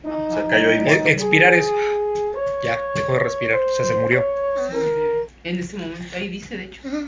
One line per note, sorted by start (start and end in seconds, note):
0.03 1.18 D#4
1.18 2.34 G#4
2.34 3.52 C#5
3.52 4.11 C5
4.12 4.71 C#5
4.72 5.28 A#4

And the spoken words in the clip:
Ajá. Se cayó ahí Eh, muerto. expirar es ya, dejó de respirar, o sea, se murió. ah. En ese momento, ahí dice, de hecho,